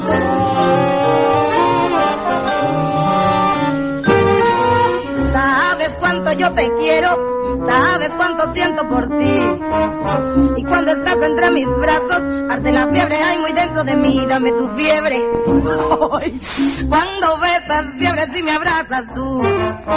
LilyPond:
\new Staff \with { instrumentName = "bassoon" } { \time 4/4 \tempo 4 = 119 fis4 f4 dis4 cis4 | gis4 cis4 fis4 cis'4 | ais4 b4 cis'4 cis4 | fis4 ais4 b4 e4 |
e'4 dis'4 d'4 dis'4 | c'4 cis'4 ais4 b4 | cis'4 d'4 dis'4. d'8 | c'8 ais8 gis4 ais4 dis4 | }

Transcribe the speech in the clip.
Sabes cuánto yo te quiero, sabes cuánto siento por ti. Y cuando estás entre mis brazos, arde la fiebre, hay muy dentro de mí, dame tu fiebre. Cuando besas fiebre, si me abrazas tú.